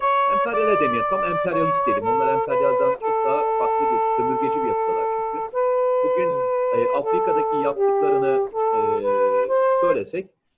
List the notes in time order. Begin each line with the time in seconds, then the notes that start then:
0.00 C#5
0.51 D5
1.50 C#5
2.00 A4
2.47 B4
3.00 A4
5.52 B4
7.01 A4
7.73 G4
8.51 A4
9.01 B4
9.46 C5